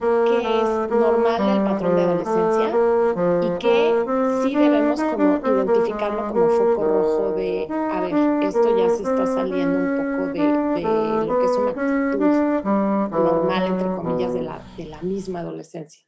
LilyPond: \new Staff \with { instrumentName = "bassoon" } { \time 4/4 \tempo 4 = 133 ais4 a4 ais4 g4 | f4 a4 ais4 f4 | ais4 c'4 d'4 dis'8 d'8 | c'8 ais8 gis4 ais4 dis4~ |
dis4 dis'4 d'4 ais4 | c'4 cis'2 d'4 | a4 b4 cis'4 d'4 | g4 e4 fis4 b,4 | }